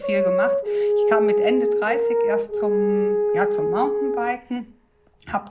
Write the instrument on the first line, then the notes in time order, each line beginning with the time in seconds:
horn
0.00 C#5
0.62 G#4
1.87 A#4
2.49 G#4